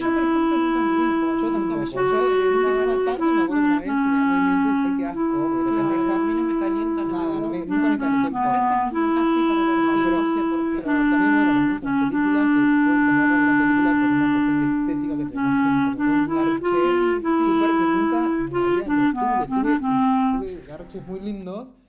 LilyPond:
\new Staff \with { instrumentName = "clarinet" } { \time 4/4 \tempo 4 = 94 e'2. fis'4~ | fis'4 e'8 d'8 cis'2 | e'1 | d'8 cis'8 b4 e'2~ |
e'4 d'4. cis'8 d'4~ | d'1 | cis'4 d'8 e'8 f'4 e'4~ | e'4 f'8 d'8 b8 c'16 d'16 c'4 | }